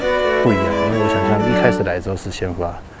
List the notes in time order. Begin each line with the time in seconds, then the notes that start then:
0.00 B3 F#4 B4 D5
0.23 A3
0.46 G#3 E4 E5
0.71 D5
0.92 A3 A4 C#5
1.17 G3
1.38 F#3 D4 D5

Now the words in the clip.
不一样，因为我想象一开始来的时候是先发，